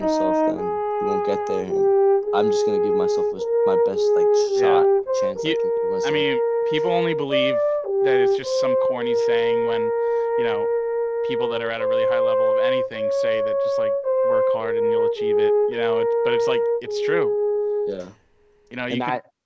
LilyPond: \new Staff \with { instrumentName = "horn" } { \time 4/4 \tempo 4 = 107 dis'4 gis'2 g'4 | gis'2 ais'4 gis'4 | g'4 c''8 ais'2~ ais'8~ | ais'4 d''4 g'4 c''4 |
ais'1~ | ais'4 c''2 cis''4~ | cis''4 c''4 ais'4 gis'4 | ais'2 gis'2 | }